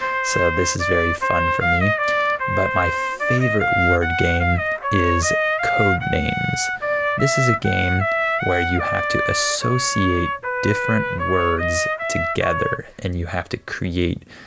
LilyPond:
\new Staff \with { instrumentName = "trumpet" } { \time 4/4 \tempo 4 = 150 c''2 d''4 c''4 | f''8 dis''8 d''4 c''2 | d''8 dis''8 f''4 fis''4 f''8 dis''8 | cis''4 dis''4 f''4 fis''4~ |
fis''4 d''4 e''4 fis''4 | e''4 fis''4 d''2 | cis''2 b'2 | cis''4 dis''4 e''4 cis''4 | }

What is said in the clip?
So this is very fun for me. But my favorite word game is Codenames. This is a game where you have to associate different words together and you have to create